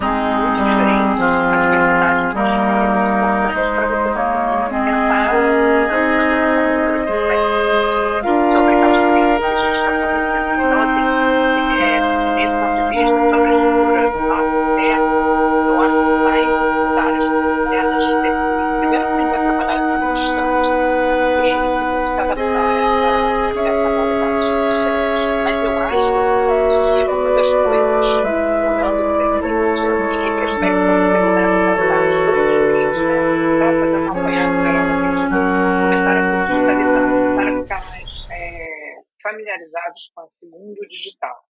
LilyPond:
<<
  \new Staff \with { instrumentName = "flute" } { \time 4/4 \tempo 4 = 51 gis'2 ais'4 c''8 cis''8 | dis''2. f''4 | g''2 f''2 | g''2. fis''4~ |
fis''2. gis''4 | e''2 fis''8 e''8 d''4 | e''8 d''8 cis''4 d''4 cis''8 b'8~ | b'4 cis''4 ais'4 b'4 | }
  \new Staff \with { instrumentName = "oboe" } { \time 4/4 dis'4 f'4 dis'2 | gis'2 c''4 ais'4~ | ais'4 c''2 ais'4~ | ais'1~ |
ais'4 b'2 dis''4 | cis''2. b'4~ | b'4 a'2.~ | a'4 gis'4 fis'2 | }
  \new Staff \with { instrumentName = "clarinet" } { \time 4/4 c'2 ais4 gis8 ais8 | c'8 cis'8 dis'4 gis'4 f'4 | dis'2. d'4 | dis'1~ |
dis'2. gis'4~ | gis'2 fis'2 | e'2 d'8 e'8 fis'4 | e'4 cis'2 d'4 | }
  \new Staff \with { instrumentName = "bassoon" } { \time 4/4 gis8 g8 f4 g4 gis4~ | gis8 ais8 c'4 gis4 d'4 | dis'4 c'4 gis4 ais4 | dis1 |
dis'4 b2 c'4 | cis'2 ais4 b8 a8 | gis4 a8 gis8 fis4 e8 d8 | e4 f4 fis4 b,4 | }
>>